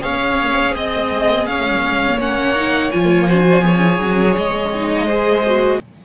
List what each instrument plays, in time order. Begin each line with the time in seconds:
0.00 cello C#4, viola G#4, violin C#5 F5
0.75 cello C4, violin D#5
1.46 cello C#4, violin C#5 F5
2.18 cello A#3, viola C#4, violin F#5
2.55 viola D#4
2.91 cello F3, viola F4, violin G#5
3.27 viola F#4, violin C5
3.61 viola G#4, violin C#5
3.99 cello F#3
4.36 cello G#3, violin D#5
4.75 viola D#4
5.05 viola G#4, violin C5
5.45 viola F#4